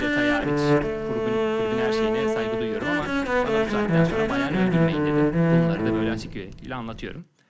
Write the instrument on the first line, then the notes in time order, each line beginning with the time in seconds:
cello
0.00 D4
0.44 D3
0.81 A3
2.81 D4
3.05 C#4
3.26 B3
3.46 A3
3.68 G#3
3.89 E3
4.10 A3
4.29 C#4
4.53 F#3
4.71 E3
4.92 D3
5.32 E3
5.77 A2